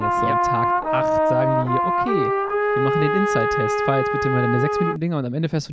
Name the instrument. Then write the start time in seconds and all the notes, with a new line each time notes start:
trombone
0.00 F4
0.83 D#4
1.66 F4
2.07 G4
2.49 G#4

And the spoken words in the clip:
Jetzt so ja. am Tag 8 sagen die, okay, wir machen den Inside-Test, fahr jetzt bitte mal deine 6-Minuten-Dinger und am Ende fährst du